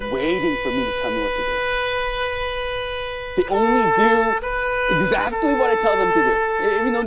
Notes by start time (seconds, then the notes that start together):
0.00 B4
3.53 A4
4.42 B4
5.31 A4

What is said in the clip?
waiting for me to tell me what to do. They only do exactly what I tell them to do. You known